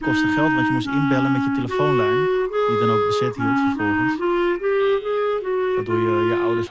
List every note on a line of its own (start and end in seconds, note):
0.01 0.83 D#4
0.83 1.67 C#4
1.67 2.49 F#4
2.49 3.33 G#4
3.36 3.75 C#4
3.75 4.17 D#4
4.17 4.59 F4
4.59 5.01 G4
5.01 5.41 G#4
5.41 5.82 F#4
5.86 6.67 F4